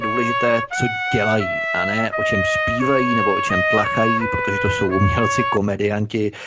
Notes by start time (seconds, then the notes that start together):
0.00 C#5
0.70 F#5
1.39 E5
2.11 D#5
2.79 C#5
3.49 D#5
3.84 C#5
4.20 B4
4.90 C#5